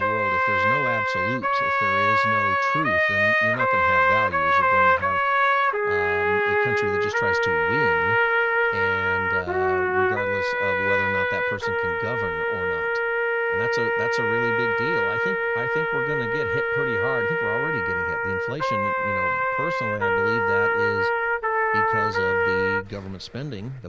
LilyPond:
\new Staff \with { instrumentName = "trumpet" } { \time 4/4 \tempo 4 = 84 c''2 cis''2 | dis''4 c''4 cis''8 c''8 cis''4 | gis'2 ais'2~ | ais'4~ ais'16 fis'4 b'4.~ b'16~ |
b'16 ais'2.~ ais'8.~ | ais'1~ | ais'2 c''2 | ais'2 a'4 ais'4 | }